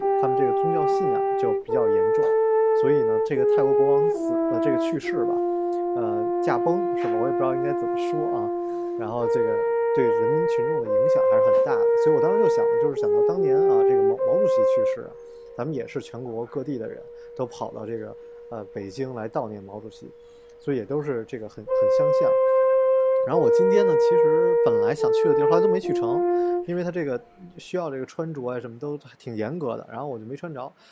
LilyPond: \new Staff \with { instrumentName = "horn" } { \time 4/4 \tempo 4 = 72 g'2 a'2 | gis'4 e'4 f'2~ | f'2. ais'4~ | ais'4 c''4 ais'4. gis'8 |
g'4 c''4 ais'2~ | ais'1~ | ais'2 c''2 | ais'2 a'4 f'4 | }